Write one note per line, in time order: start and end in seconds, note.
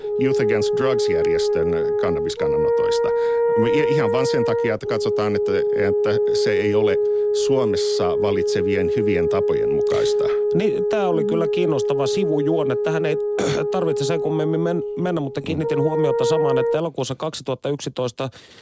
0.00 2.36 G#4
2.36 4.76 A#4
4.82 15.61 G#4
15.61 16.79 A#4